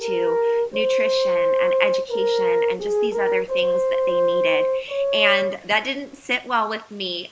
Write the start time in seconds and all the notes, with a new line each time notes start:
0.00 A#4
0.72 C5
2.08 A#4
2.79 G#4
3.11 A#4
3.48 C5
4.87 C#5